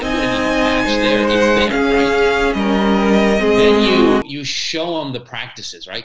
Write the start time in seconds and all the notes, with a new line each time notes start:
0.00 C4 D#4 D#5 G#5
0.84 G#3 C5
1.27 F#5
1.67 C#4 G#4 F5
2.53 G3 A#4 D#5
3.38 G#3 C4 G#4
3.85 F#4